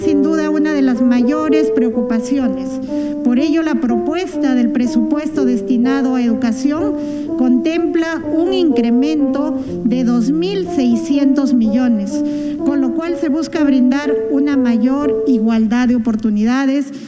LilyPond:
\new Staff \with { instrumentName = "tuba" } { \time 4/4 \tempo 4 = 124 g2 c'8 b8 a4 | b4 c'4 d'4 e'4 | f'4 d'4 dis'4 g4 | ais4 c'4 d'4 e'4 |
f'8 e'8 d'8 c'8 ais4 c'4 | f2 f'8 e'8 d'4 | cis'4 d'4 e'4 cis'4 | d'4 a4 b4 a4 | }